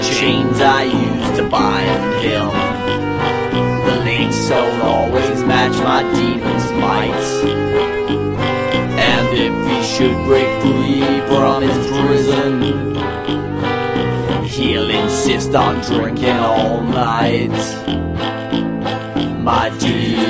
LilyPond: \new Staff \with { instrumentName = "violin" } { \time 4/4 \tempo 4 = 120 fis'2~ fis'8 gis'8 ais'4 | b'8 dis''8 cis''8 b'8 ais'4 b'4 | ais'2~ ais'16 gis'8 fis'4 f'16~ | f'8. ais'4. gis'4.~ gis'16~ |
gis'8. c''4 cis''8 c''8 ais'4 c''16~ | c''4.~ c''16 gis'2~ gis'16~ | gis'2. ais'4~ | ais'4 gis'2. | }